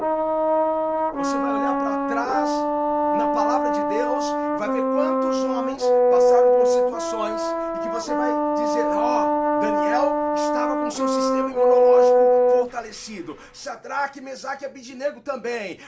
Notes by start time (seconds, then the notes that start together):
0.00 D#4
1.12 C#4
2.32 D4
4.62 C4
5.76 B3
6.92 E4
8.05 D4
10.95 C4
11.52 B3